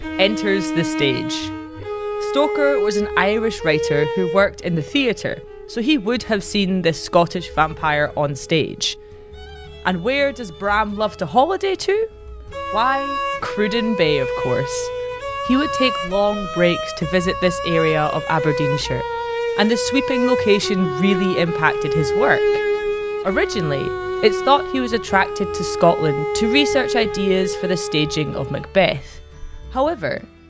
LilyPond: \new Staff \with { instrumentName = "violin" } { \time 4/4 \tempo 4 = 67 dis'2 gis'2 | ais'4 gis'2.~ | gis'1~ | gis'2 cis''4 b'4~ |
b'4 cis''4 dis''4 cis''4~ | cis''8 b'8 ais'4 b'4 fis'4 | gis'2 fis'2 | gis'1 | }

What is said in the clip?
enters the stage. Stoker was an Irish writer who worked in the theatre, so he would have seen this Scottish vampire on stage. And where does Bram love to holiday to? Why, Cruden Bay, of course. He would take long breaks to visit this area of Aberdeenshire, and the sweeping location really impacted his work. Originally, it's thought he was attracted to Scotland to research ideas for the staging of Macbeth. However,